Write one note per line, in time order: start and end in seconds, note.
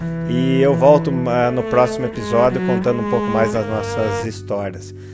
0.00 1.42 E3
1.42 2.13 A3
2.14 2.50 G#3
2.50 2.82 F#3
2.82 3.54 G#3
3.58 4.26 A#3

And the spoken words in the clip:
E eu volto uh, no próximo episódio contando um pouco mais das nossas histórias.